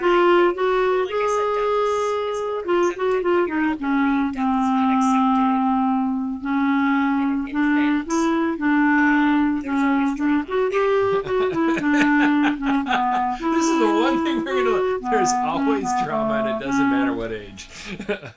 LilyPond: \new Staff \with { instrumentName = "clarinet" } { \time 4/4 \tempo 4 = 112 f'4 fis'4 gis'2~ | gis'4 f'8 fis'8 f'8 dis'8 cis'4 | c'1 | cis'2 d'4 e'4 |
d'2 cis'4 d'8 fis'8 | g'4 fis'8 e'8 d'4. cis'8 | b4 e'2 fis'4 | b4 cis'8 b8 a4 cis'4 | }